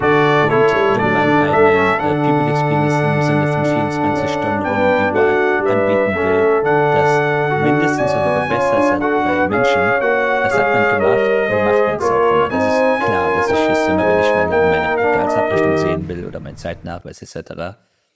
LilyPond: <<
  \new Staff \with { instrumentName = "trumpet" } { \time 4/4 \tempo 4 = 120 d''4 cis''4 d''4 e''4 | fis''1~ | fis''4~ fis''16 g''4 fis''4 e''8.~ | e''4~ e''16 fis''2~ fis''8. |
gis''2 fis''4 f''4 | fis''4 f''4 dis''2 | cis''4 gis''2 g''4 | gis''4 g''4 f''8 dis''4. | }
  \new Staff \with { instrumentName = "horn" } { \time 4/4 a'1~ | a'1~ | a'4~ a'16 b'4 fis'4 b'8.~ | b'16 a'2.~ a'8. |
d''4 cis''4 a'8 b'8 cis''4~ | cis''2. c''4 | ais'4 c''4 ais'2 | c''4 ais'2. | }
  \new Staff \with { instrumentName = "trombone" } { \time 4/4 fis'4 e'4 d'4. cis'8 | d'1~ | d'1~ | d'16 cis'4 d'4.~ d'16 fis'4~ |
fis'4 f'4 fis'4 gis'4 | fis'4 gis'4 ais'4 gis'4 | f'4 dis'4 f'4 dis'4~ | dis'2 d'4 g'4 | }
  \new Staff \with { instrumentName = "tuba" } { \time 4/4 d4 a8 g8 fis8 d8 a4 | d2.~ d16 d'8.~ | d'16 cis'4 b4 a4 g8.~ | g16 a4 d2 d'8. |
cis'8 b8 cis'8 d'4. cis'4 | ais4 gis4 g4 gis4 | ais4 c'4 cis'4 dis'4 | gis4 ais2 dis4 | }
>>